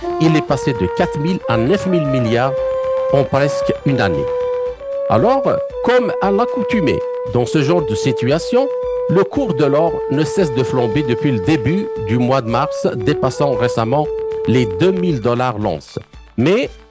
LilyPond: \new Staff \with { instrumentName = "horn" } { \time 4/4 \tempo 4 = 126 f'4 ais'2 c''8 cis''8 | dis''8. cis''16 c''2 cis''4 | b'2 cis''2 | b'2.~ b'8 a'8~ |
a'4. b'2 a'8~ | a'1~ | a'2 cis''4 fis'4 | b'4 a'2. | }